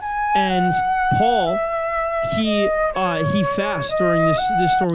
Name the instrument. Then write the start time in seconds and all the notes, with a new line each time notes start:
flute
0.00 G#5
0.48 F#5
1.45 E5
2.43 D#5
2.93 C#5
3.89 D#5
4.37 F#5